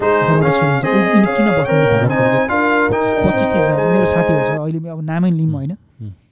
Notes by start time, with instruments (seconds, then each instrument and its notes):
0.00 tuba G#3, trombone D#4, horn G#4, trumpet C5
0.41 trombone C#4, tuba C#4, trumpet F5
0.81 tuba C4, trombone G#4, horn C5, trumpet D#5
1.03 horn D#5
1.24 tuba C#4, horn C#5, trumpet F5
1.65 tuba C4, trombone A#4, trumpet G5
1.87 tuba A#3
2.06 tuba C4, trombone D#4, horn C5, trumpet G#5
2.48 tuba D4, trombone F4, horn A#4, trumpet F5
2.91 trombone D#4, tuba D#4, trumpet G5
3.14 tuba D4
3.31 tuba C4, horn C5
3.55 tuba A#3
3.75 tuba G#3, trumpet G#5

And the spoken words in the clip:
हजारबाट सुरु हुन्छ। ऊ इन किन बस्ने नेपाल पच्चिस तिस हजार मेरो साथीहरू छ अहिले अब नामै लिउँ होइन।